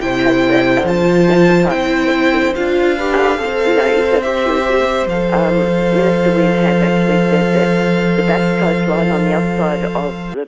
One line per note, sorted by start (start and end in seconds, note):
0.00 0.83 C3
0.00 0.85 E4
0.00 2.97 C5
0.00 0.85 G5
0.83 1.67 F3
0.83 1.68 F4
0.83 1.69 A5
1.68 2.55 C4
1.68 2.53 E4
1.68 2.54 G5
2.55 3.38 D4
2.55 2.98 F4
2.55 4.22 F5
2.97 3.37 G4
2.97 3.39 B4
3.37 5.06 C4
3.37 4.22 A4
3.37 10.34 C5
4.22 5.08 G4
4.22 5.06 E5
5.06 10.34 F3
5.06 10.34 A4
5.06 10.34 F5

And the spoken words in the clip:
it has that um, national park protection, um, you know, in perpetuity. Um, Minister Wynne has actually said that the Bass coastline on the other side of the